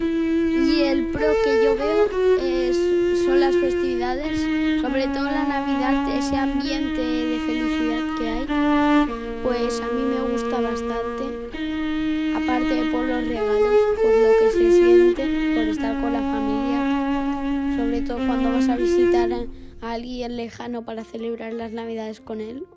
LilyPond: \new Staff \with { instrumentName = "viola" } { \time 4/4 \tempo 4 = 99 e'2 a'4 gis'8 fis'8 | f'2. dis'4 | cis'2. dis'4~ | dis'2 d'4 ais4~ |
ais2. dis'4~ | dis'2 gis'4 a'4 | f'4 dis'4 cis'2~ | cis'2 c'4 f'4 | }